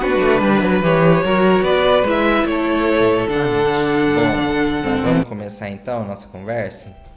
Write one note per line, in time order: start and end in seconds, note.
0.00 0.20 B3
0.00 0.82 D4
0.00 0.40 F#4
0.00 0.83 B4
0.20 0.41 A3
0.41 0.61 G3
0.41 1.23 B4
0.61 0.81 F#3
0.81 1.22 E3
0.81 1.23 G4
0.81 1.63 C#5
1.23 1.61 F#3
1.23 2.05 F#4
1.23 1.64 A#4
1.61 2.02 B3
1.61 2.46 B4
1.61 2.04 D5
2.02 2.43 G#3
2.02 3.28 E4
2.10 2.46 E5
2.44 3.26 A3
2.44 5.23 A4
2.44 3.29 C#5
3.28 5.02 D3
3.28 4.82 D4
3.28 5.23 F#5
4.83 5.23 C4
5.05 5.23 E3